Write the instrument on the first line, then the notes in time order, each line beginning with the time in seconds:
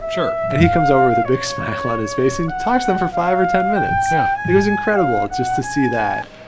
flute
0.00 E5
0.62 F5
1.24 C#5
2.47 F#5
3.11 F5
3.74 G5
4.35 G#5
4.95 F5
5.29 F#5
5.61 G#5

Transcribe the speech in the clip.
Sure. And he comes over with a big smile on his face and talks to them for five or ten minutes. Yeah. it was incredible just to see that